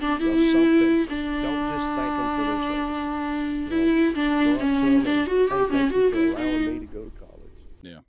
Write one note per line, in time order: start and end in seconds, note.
0.00 0.19 D4
0.19 1.07 E4
1.09 3.70 D4
3.70 4.14 E4
4.14 4.58 D4
4.59 5.03 C#4
5.05 5.27 D4
5.27 5.48 F#4
5.48 5.70 G4
5.70 5.90 C#4
5.90 6.12 F#4
6.14 6.35 E4
6.36 6.80 D#4